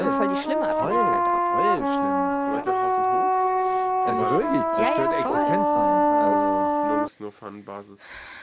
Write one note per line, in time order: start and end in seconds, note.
0.00 0.44 C#4
0.44 0.88 D#4
0.89 1.78 F4
1.78 2.66 C#4
2.66 4.41 F#4
4.41 5.29 E4
5.31 7.08 D4